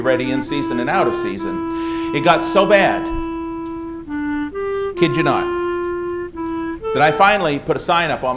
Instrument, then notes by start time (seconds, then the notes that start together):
clarinet
0.00 E4
0.21 D4
0.45 E4
0.89 F4
1.35 E4
4.05 D4
4.51 G4
4.94 F4
6.32 E4
6.80 A4